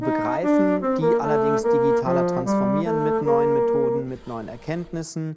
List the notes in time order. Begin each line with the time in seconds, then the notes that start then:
0.00 D#4
0.42 D4
0.81 C4
1.00 A#3
1.22 A3
1.62 A#3
2.04 F3
2.44 G3
2.84 A3
3.24 A#3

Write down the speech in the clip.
begreifen, die allerdings digitaler transformieren mit neuen Methoden, mit neuen Erkenntnissen,